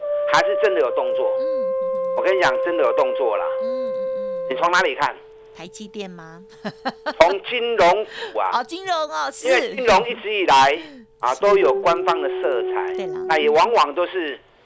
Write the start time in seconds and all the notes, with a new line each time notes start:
0.00 D5
0.85 C5
5.06 A4
11.42 G4
11.83 F#4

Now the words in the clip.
还是真的有动作？我跟你讲，真的有动作啦。嗯嗯嗯。你从哪里看？台积电吗？从金融股啊。哦，金融哦，是。因为金融一直以来啊都有官方的色彩。对了。那也往往都是